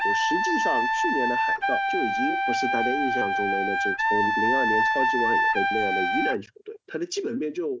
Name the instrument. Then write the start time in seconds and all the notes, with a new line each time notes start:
trumpet
0.00 A5
1.61 G5
3.98 A5
5.54 G5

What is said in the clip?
就实际上去年的海盗就已经不是大家印象中的那支从零二年超级碗以后那样的鱼腩球队，它的基本面就。